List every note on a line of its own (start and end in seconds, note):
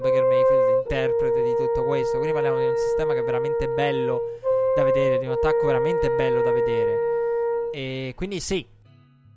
0.00 0.85 C5
0.85 4.43 A#4
4.43 5.27 C5
5.27 7.80 A#4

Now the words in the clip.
Baker Mayfield interprete di tutto questo. Quindi parliamo di un sistema che è veramente bello da vedere, di un attacco veramente bello da vedere. E quindi sì,